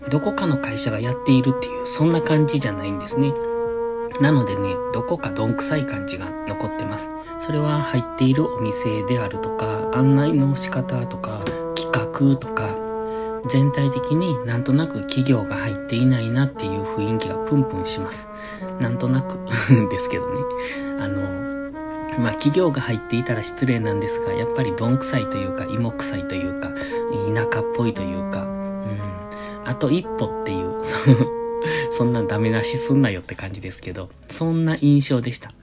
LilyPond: \new Staff \with { instrumentName = "bassoon" } { \time 4/4 \tempo 4 = 58 cis'4 b4 ais8 gis8 ais4 | b4 cis'4 dis'4 e'4 | b4 a4 fis4 e4 | a4 b4 cis'2 |
a4. gis8 fis4 b4 | cis'4 dis'4 f'4 ais4 | c'4 cis'4 ais4 g4 | gis4 a4 ais2 | }